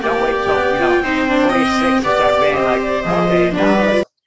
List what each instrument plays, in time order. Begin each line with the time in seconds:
0.00 double bass A#3, viola G4 D5, clarinet G5
0.51 double bass B3
0.78 viola F4
1.00 double bass C4, viola D#4 C5
1.28 viola D4
1.48 viola C4 D#5
2.02 double bass B3, viola G4 D5, clarinet D5
2.52 double bass C4, viola C5, clarinet D#5
2.82 clarinet D5
3.02 double bass F3, viola G#4, clarinet D#5
3.29 viola F4
3.51 double bass G3, viola D4 B4, clarinet D5
3.77 viola D#4
3.91 viola F4